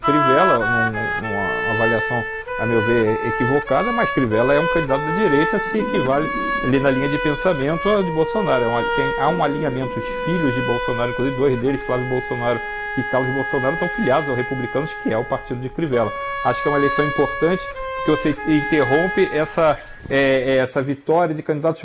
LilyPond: \new Staff \with { instrumentName = "oboe" } { \time 4/4 \tempo 4 = 98 e'4 fis'8 gis'8 a'2 | b'4 a'4 cis''4 b'4 | a'4. b'8 cis''4 b'4~ | b'8 cis''8 ais'2. |
b'2. gis'4~ | gis'1~ | gis'2 cis''2~ | cis''4 c''4 gis'2 | }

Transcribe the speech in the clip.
Crivella, num, numa avaliação, a meu ver, equivocada, mas Crivella é um candidato da direita, se equivale ali na linha de pensamento de Bolsonaro. É uma, tem, há um alinhamento, os filhos de Bolsonaro, inclusive dois deles, Flávio Bolsonaro e Carlos Bolsonaro, estão filiados aos republicanos, que é o partido de Crivella. Acho que é uma eleição importante, porque você interrompe essa, é, essa vitória de candidatos